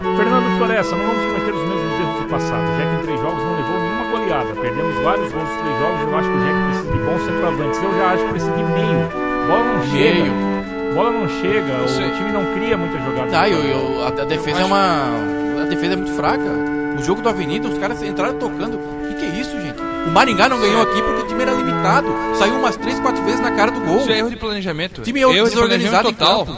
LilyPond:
<<
  \new Staff \with { instrumentName = "oboe" } { \time 4/4 \tempo 4 = 79 cis''4 e''4 cis''4 b'4 | cis''2 b'4 cis''4 | d''4 b'4 cis''4 b'4 | d''4 e''2.~ |
e''2. fis''4~ | fis''1~ | fis''2 e''4 d''4 | e''4 cis''4 a'2 | }
  \new Staff \with { instrumentName = "saxophone" } { \time 4/4 a'4 b'4. a'8 gis'4 | a'2 b'4 a'4~ | a'4 b'4 a'4 g'4 | fis'4 b'4 a'2~ |
a'1~ | a'1~ | a'2. b'4~ | b'8 gis'8 a'4 e'2 | }
  \new Staff \with { instrumentName = "clarinet" } { \time 4/4 fis'4 e'2.~ | e'1 | fis'4 e'2. | d'2 cis'2~ |
cis'2. d'4~ | d'1~ | d'2 e'4 fis'4 | e'2 cis'2 | }
  \new Staff \with { instrumentName = "cello" } { \time 4/4 fis4 gis4 a4 e4 | a2 gis4 a4 | fis4 gis4 a4 e4 | b4 g4 a2~ |
a2. d'4~ | d'4 d2.~ | d4 d'4 cis'4 b8 a8 | gis8 e8 a4 a,2 | }
>>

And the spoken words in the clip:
Fernando Floresta, não vamos cometer os mesmos erros do passado. O Jack em três jogos não levou nenhuma goleada. Perdemos vários gols nos três jogos. Eu acho que o Jack precisa de bons centroavantes. Eu já acho que precisa de meio. Bola não chega. Bola não chega. Isso o time não cria muitas jogadas. Ah, eu, eu- a, a defesa é uma. A defesa é muito fraca. O jogo do Avenida, os caras entraram tocando. O que, que é isso, gente? O Maringá não ganhou aqui porque o time era limitado. Saiu umas três, quatro vezes na cara do gol. Isso é erro de planejamento. O time é erro de desorganizado em planejamento campo.